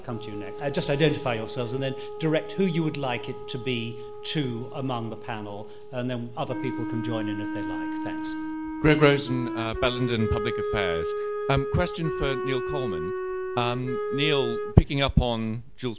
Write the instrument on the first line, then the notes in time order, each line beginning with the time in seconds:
clarinet
0.00 G#4
6.47 D#4
9.23 E4
9.70 F#4
10.15 G#4
12.00 F#4
13.83 G#4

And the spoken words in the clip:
come to you next. Uh, just identify yourselves and then direct who you would like it to be to among the panel, and then other people can join in if they like. Thanks. Greg Rosen, uh, Bellenden Public Affairs. Um, question for Neil Coleman. Um, Neil, picking up on Jules